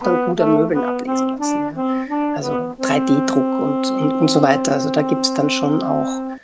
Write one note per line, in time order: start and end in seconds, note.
0.01 0.36 B3
0.36 0.71 A3
0.72 1.05 B3
1.05 1.38 C4
1.38 1.72 D4
1.74 2.07 C4
2.07 2.40 D4
2.40 2.75 B3
2.76 6.38 C4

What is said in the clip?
dann gut an Möbeln ablesen lassen. Ja? Also 3D-Druck und, und, und so weiter. Also da gibt es dann schon auch